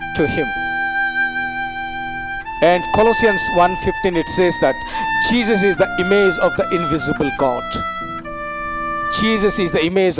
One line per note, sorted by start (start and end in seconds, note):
0.00 2.44 G5
2.44 4.09 A5
4.11 4.92 A#5
4.92 5.33 A5
5.38 5.76 G5
5.76 6.59 F5
6.59 6.98 E5
6.98 7.18 F5
7.21 7.39 G5
7.39 8.21 E5
8.24 9.86 D5